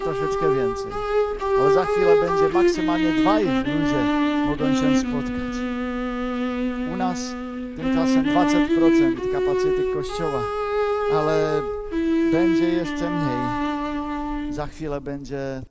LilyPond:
\new Staff \with { instrumentName = "viola" } { \time 4/4 \tempo 4 = 131 g'2 gis'4 g'4 | gis'4 g'8 f'8 dis'4. c'8 | d'2 c'4 b4~ | b1~ |
b4 c'4 d'4 e'4 | fis'2 gis'2~ | gis'2 e'2 | d'1 | }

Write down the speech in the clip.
troszeczkę więcej. Ale za chwilę będzie maksymalnie dwaj ludzie mogą się spotkać. U nas tymczasem 20% kapacyty kościoła, ale będzie jeszcze mniej. Za chwilę będzie